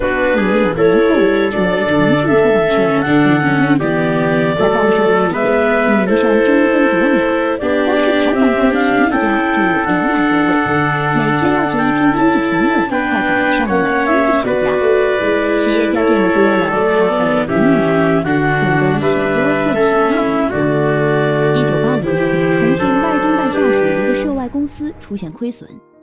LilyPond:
<<
  \new Staff \with { instrumentName = "clarinet" } { \time 4/4 \tempo 4 = 79 b'4 cis''4 d''4 e''4 | fis''4 d''2 e''4 | c''2 d''4 e''8 f''8 | g''4 fis''2~ fis''8 g''8 |
a''4 g''4 fis''8 e''8 d''4~ | d''4 cis''4 d''4 e''4 | fis''4 e''2 d''4~ | d''4 c''2 b'4 | }
  \new Staff \with { instrumentName = "trumpet" } { \time 4/4 fis'8 gis'8 a'2.~ | a'4 g'4 a'4 b'4 | a'2 g'2 | a'1~ |
a'4 b'4 cis''4 b'4~ | b'4 a'2 g'4 | fis'4 b'4 a'8 e'8 fis'4~ | fis'4 g'4 a'4 g'4 | }
  \new Staff \with { instrumentName = "viola" } { \time 4/4 d'4 e'4 d'4. cis'8 | d'8 cis'8 b4 a4 b4 | e'2 d'4 c'8 d'8 | e'4 d'2. |
e'4 d'4 cis'4 fis'4 | e'2 a8 b8 cis'4 | d'2 cis'4 a4~ | a4 e'4 d'2 | }
  \new Staff \with { instrumentName = "tuba" } { \time 4/4 b4 a8 g8 fis8 d8 a4 | d4 e4 fis4 gis4 | a2 b4 c'4 | cis'4 d'4 d4 d'4 |
cis'4 b4 ais4 b8 a8 | gis4 a8 g8 fis4 e4 | d4 g4 a4 d4~ | d4 e4 fis4 g4 | }
>>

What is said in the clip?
并于两年后成为重庆出版社的一名编辑。在报社的日子，尹明善争分夺秒，光是采访过的企业家就有两百多位，每天要写一篇经济评论，快赶上了经济学家。企业家见得多了，他耳濡目染，懂得了许多做企业的门道。一九八五年，重庆外经办下属一个涉外公司出现亏损，